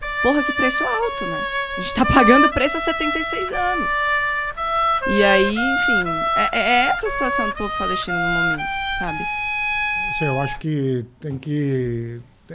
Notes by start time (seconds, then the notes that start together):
0.01 D5
1.01 C#5
2.03 D5
2.51 E5
3.52 D5
4.56 E5
5.01 C5
5.55 F5
6.04 E5
6.51 F5
7.04 C#5
7.55 D#5
8.07 F5
8.57 G5
9.06 G#5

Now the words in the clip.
Porra, que preço alto, né? A gente está pagando preço há 76 anos. E aí, enfim, é, é, essa a situação do povo palestino no momento, sabe? Sim, eu acho que tem que